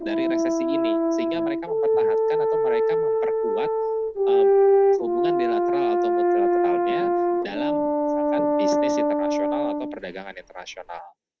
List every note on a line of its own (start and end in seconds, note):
0.00 1.67 E4
1.67 4.15 A4
4.15 4.98 G4
4.98 7.48 F4
7.48 9.98 D4